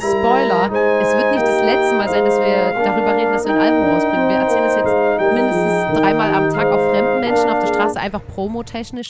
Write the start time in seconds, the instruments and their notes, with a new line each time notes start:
0.00 tuba G3, trombone E4, horn A#4, trumpet A#5
0.67 tuba G#3, trombone D#4, horn C5
0.73 trumpet G#5
1.36 tuba A#3, horn G4, trumpet G5
2.05 tuba G#3, horn C5, trumpet F5
2.76 tuba A#3, trombone D4, horn A#4
3.43 trombone D#4, tuba D#4, trumpet G5
3.81 tuba D4
4.14 tuba C4, horn C5
4.47 tuba A#3
4.83 tuba G#3, trumpet F5
5.18 tuba G3, horn A#4, trumpet G5
5.50 tuba F3, horn G#4
5.88 tuba D#3, horn A#4
6.23 horn G4
6.53 tuba G#3, horn C5, trumpet F5
7.24 tuba A#3, trombone D4, horn A#4
7.61 horn G#4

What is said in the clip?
Spoiler, es wird nicht das letzte Mal sein, dass wir darüber reden, dass wir ein Album rausbringen. Wir erzählen es jetzt mindestens dreimal am Tag auch fremden Menschen auf der Straße, einfach promotechnisch